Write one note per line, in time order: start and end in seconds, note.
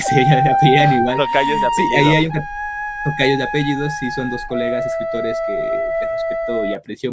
0.00 1.09 G5
1.09 2.22 A#5
2.28 4.50 G#5
4.50 6.75 E5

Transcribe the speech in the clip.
se apellidan igual. de Sí, ahí hay un tocayos de apellidos, sí, son dos colegas escritores que, que respeto y aprecio